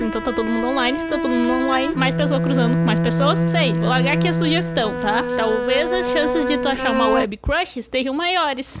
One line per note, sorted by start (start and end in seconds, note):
0.00 1.94 E4
1.94 4.81 E3
4.81 6.75 B3
6.77 7.24 C4